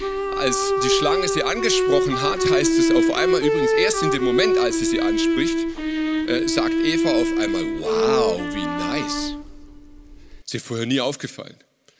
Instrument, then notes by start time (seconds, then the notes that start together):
viola
0.00 G4
1.55 F#4
2.10 G4
2.36 F#4
2.60 E4
3.14 F#4
3.41 A4
3.93 G4
4.18 F#4
4.69 E4
5.77 D#4
6.26 E4
7.83 A3
8.38 D4